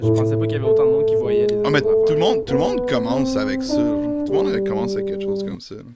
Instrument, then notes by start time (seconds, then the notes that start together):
tuba
0.01 A2
0.63 A3
1.23 G#3
1.82 A3
2.48 B3
3.07 C4
3.69 D4
4.28 G3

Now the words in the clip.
Je pensais pas qu'il y avait autant de monde qui voyait les Ah, mais affaires. tout le, monde, tout le monde commence avec ça. genre. Tout le monde commence avec quelque chose comme ça.